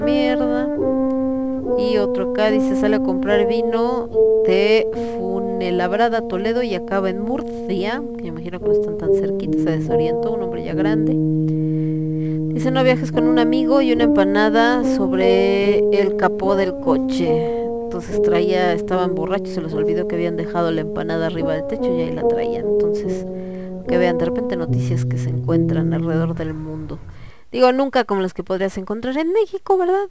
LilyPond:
\new Staff \with { instrumentName = "tuba" } { \time 4/4 \tempo 4 = 73 d'4 c'4 b4 c'4 | ais4 a4 ais2~ | ais2~ ais8 gis8 g8 dis8 | ais4 dis2. |
dis'4 d'4 c'8 ais8 gis4 | cis'8 c'8 ais4 gis4 fis4 | gis2 cis'8 b8 ais8 gis8 | fis4 b4 b,4 e4 | }